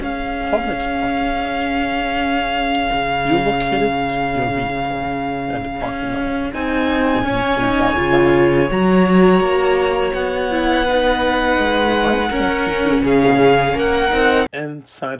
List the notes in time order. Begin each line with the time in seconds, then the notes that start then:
0.00 C#4 G#4 F5
2.92 C#3
5.80 C#4
6.52 C4 D#4 G#5
7.23 C#4 C#5
7.61 D#4
7.96 C#3 F4
8.70 F#3 F#4 A#5
9.40 A#3
10.13 B3 F#5
10.51 E4
10.84 D#4 B4
11.58 G#3
12.29 C#4 A#4
13.02 C#3 G#4 F5
13.73 A#3 A#4 F#5
14.10 C4 D#4